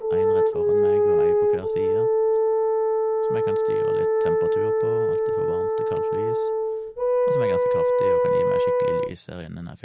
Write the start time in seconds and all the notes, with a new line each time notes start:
0.00 A4
0.52 G#4
1.61 A4
6.96 B4